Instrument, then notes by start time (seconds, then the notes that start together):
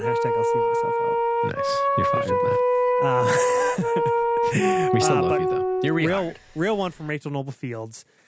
saxophone
0.00 A#4
1.53 C#5
2.25 B4
3.79 A#4
4.54 F#4